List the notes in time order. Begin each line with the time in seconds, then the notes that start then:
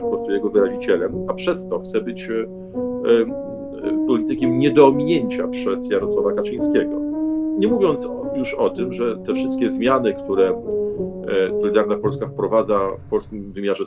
0.00 A#3
0.55 B3
1.12 F#3
2.73 B3
3.27 C#4
3.82 D#4
4.41 E4
4.91 B3
6.01 G#3
6.58 D4
7.11 D#4
7.66 B3
8.22 C#4
8.75 F#3
9.29 C4
9.85 C#4
10.35 A#3
10.65 G#3
10.97 F#3
11.46 G#3
12.04 C#3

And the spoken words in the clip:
po prostu jego wyrazicielem, a przez to chce być e, e, politykiem nie do ominięcia przez Jarosława Kaczyńskiego. Nie mówiąc już o tym, że te wszystkie zmiany, które e, Solidarna Polska wprowadza w polskim wymiarze